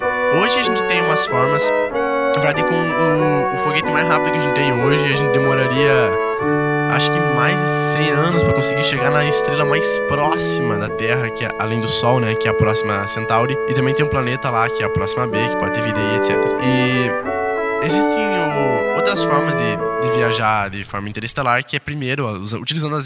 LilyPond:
<<
  \new Staff \with { instrumentName = "trumpet" } { \time 4/4 \tempo 4 = 94 d''4 cis''8 d''8 e''4 fis''4 | d''4 cis''4 b'2 | d''4 cis''4 d''2~ | d''4 e''4 d''2~ |
d''4 cis''2.~ | cis''1 | d''4 b'4 d''4 e''4 | fis''4 e''4 d''4 cis''4 | }
  \new Staff \with { instrumentName = "horn" } { \time 4/4 b'4 a'4 b'4 cis''4 | fis'8 b'4 ais'8 fis'2 | b'4 a'2.~ | a'4 cis''4 b'2 |
gis'4 a'2.~ | a'1~ | a'4 g'4 fis'8 b'8 a'4~ | a'4 b'4 a'8 gis'8 a'4 | }
  \new Staff \with { instrumentName = "trombone" } { \time 4/4 fis'2 e'8 dis'8 cis'4 | d'8 e'8 fis'4 d'4. cis'8 | b8 e'4. fis'2~ | fis'4 cis'4 fis'4 e'4~ |
e'1~ | e'1 | d'2~ d'8 g'8 fis'8 e'8 | d'4. b8 e'2 | }
  \new Staff \with { instrumentName = "tuba" } { \time 4/4 b4 fis4 gis4 ais4 | b4 fis4 b4. a8 | gis4 a4 d2~ | d4 a4 b8 a8 gis4 |
e4 a2.~ | a1 | fis4 g8 a8 b4 cis'4 | d'4 gis4 e4 a4 | }
>>